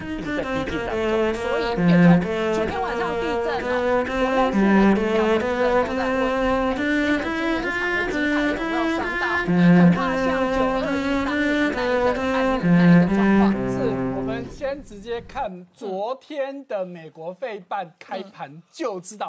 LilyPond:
\new Staff \with { instrumentName = "cello" } { \time 4/4 \tempo 4 = 133 dis'8 d'8 c'8 ais8 a4 ais4 | f4 a4 ais2 | b4 c'4 g4 a4 | b4 c'2 d'4 |
e'4 f'4 d'4 e'4 | f'4 f4 c'2 | cis'4 d'4 b4 c'4 | f4 g4 c2 | }